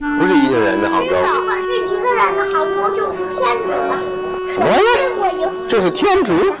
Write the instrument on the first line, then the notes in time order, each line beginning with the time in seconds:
clarinet
0.00 D4
0.51 E4
1.04 F#4
2.07 G4
3.11 F#4